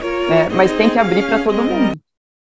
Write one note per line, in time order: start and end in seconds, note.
0.00 0.50 A#3
0.00 0.49 F4
0.00 0.49 A#4
0.00 0.49 C#5
0.49 0.98 C4
0.49 0.97 D#4
0.49 1.68 G#4
0.49 0.98 D#5
0.97 1.46 C#4
0.97 1.45 C#4
0.97 1.47 F5
1.45 1.69 G#3
1.45 1.94 C4
1.45 1.94 D#5
1.68 1.94 G3
1.68 1.93 A#4